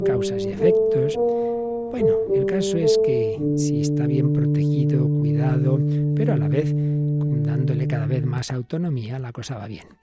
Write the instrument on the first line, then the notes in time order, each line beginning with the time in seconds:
tuba
0.00 G3
0.59 A3
1.14 A#3
1.98 A3
2.28 G3
2.81 A3
3.36 D3